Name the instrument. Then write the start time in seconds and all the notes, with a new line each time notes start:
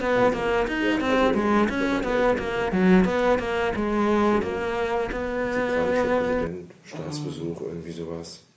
cello
0.00 B3
0.32 A#3
0.67 D#4
1.00 C4
1.34 G#3
1.69 C#4
2.03 B3
2.38 A#3
2.71 F#3
3.04 B3
3.38 A#3
3.75 G#3
4.42 A#3
5.11 B3